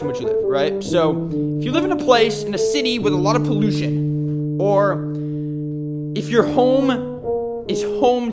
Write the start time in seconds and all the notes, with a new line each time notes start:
0.00 B3
0.23 A3
0.42 G3
0.86 E3
1.29 D3
1.71 D4
2.13 G#3
2.55 A3
3.01 D3
6.38 D4
6.79 B3
7.23 A#3
7.66 G#3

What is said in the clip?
in which you live, right? So if you live in a place in a city with a lot of pollution, or if your home is home